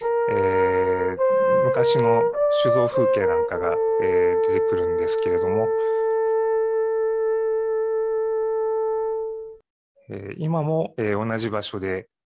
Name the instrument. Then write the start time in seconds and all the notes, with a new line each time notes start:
horn
0.01 A#4
1.17 C5
1.74 A#4
2.33 D5
2.92 C5
3.20 A#4
3.53 A4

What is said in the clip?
えー昔の酒造風景なんかが、えー出てくるんですけれども、えー今も、えー同じ場所で、